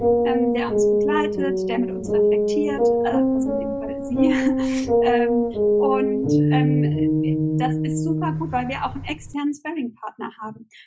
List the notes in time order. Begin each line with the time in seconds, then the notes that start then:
0.00 A#3
0.68 G#3
1.35 F#3
2.07 G#3
2.77 A#3
3.11 C4
3.45 C#4
4.15 C4
4.87 A#3
5.53 G#3
6.24 D3
6.92 D#3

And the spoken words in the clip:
ähm, der uns begleitet, der mit uns reflektiert, äh, also in dem Fall Sie. ähm, und ähm, das ist super gut, weil wir auch einen externen Sparring-Partner haben.